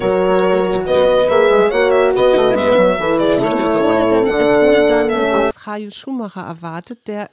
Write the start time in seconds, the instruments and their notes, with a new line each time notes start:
0.00 bassoon F#3, horn F#4 A#4, violin C#5
0.85 bassoon B3, horn B4, violin D#5
1.28 bassoon A#3, horn G#4, violin E5
1.49 bassoon G#3
1.68 bassoon A#3, horn F#4 C#5, violin F#5
1.90 violin E5
2.12 bassoon B3, horn B4, violin D#5
2.36 bassoon A3
2.53 bassoon G#3, horn B3, violin E5
2.77 bassoon F#3
2.98 bassoon E3, horn E4 A4
3.18 horn G#4, violin D5
3.38 bassoon A3, horn A4, violin C#5
3.83 bassoon A2
4.24 bassoon D3, horn D4, violin F#5
5.08 bassoon A3, horn C#4, violin E5
5.31 horn G4